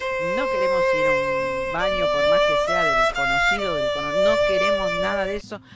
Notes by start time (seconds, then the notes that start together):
0.00 C5
1.79 D5
2.67 E5
3.14 F5
3.57 D5